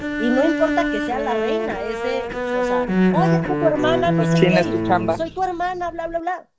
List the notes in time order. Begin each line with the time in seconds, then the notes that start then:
0.00 D4
1.11 A3
1.72 A#3
2.32 B3
2.87 F#3
3.14 E3
3.47 D3
3.74 B2
4.05 E3
4.59 A2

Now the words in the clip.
Y no importa que sea la reina, es de, o sea, oye, es que tu hermana no Pues sé qué, es tu chamba. soy tu hermana, bla, bla, bla.